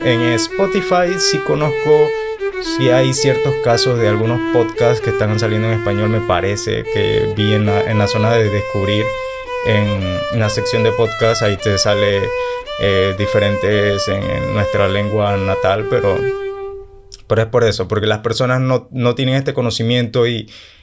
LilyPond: \new Staff \with { instrumentName = "violin" } { \time 4/4 \tempo 4 = 114 e'4 fis'4 g'4 a'4~ | a'8 g'16 fis'16 e'4 a'4 g'8 f'8 | e'4 a'8 g'8 f'2~ | f'4 a'4 g'8 a'8 b'4 |
c''2 b'8. c''16 d''8. c''16 | b'4 e''4 d''8 c''8 b'4 | d''4 c''4 d''4 c''4~ | c''4 b'4 g'2 | }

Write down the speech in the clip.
En Spotify sí conozco, sí hay ciertos casos de algunos podcasts que están saliendo en español, me parece que vi en la, zona de descubrir, en, la sección de podcast, ahí te sale eh, diferentes en nuestra lengua natal, pero pero es por eso, porque las personas no, tienen este conocimiento y